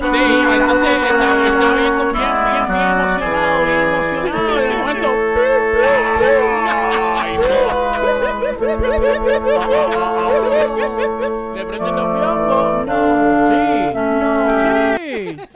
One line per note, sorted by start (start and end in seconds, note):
0.00 1.06 B3
0.00 1.07 D4
0.00 2.13 F#4
0.00 1.06 B4
1.06 2.14 A#3
1.06 2.16 C#4
1.06 2.13 C#5
2.13 2.67 G#3
2.13 3.21 B3
2.13 2.66 E4
2.13 4.28 D5
2.67 3.21 F#3
2.67 3.20 F#4
3.20 4.30 E3
3.20 11.77 E4
3.20 4.27 G#4
4.30 7.48 A3
4.30 7.50 A4
4.30 7.50 C#5
7.48 8.55 G#3
7.48 8.57 B4
8.57 11.79 A3
8.57 14.45 A4
8.57 11.78 C#5
11.77 12.33 F3
11.77 12.84 A3
11.77 12.85 D5
12.34 12.84 E3
12.84 13.92 D3
12.84 13.92 D4
12.84 13.93 F5
13.93 14.97 A3
13.93 14.97 C#4
13.93 14.97 E5
14.45 14.97 G4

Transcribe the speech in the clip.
sí, era entonces está, está bien, con- bien, bien, bien emocionado, bien emocionado. Y de momento, Ay, no. No. le prenden los biombos. No. Sí, No. sí.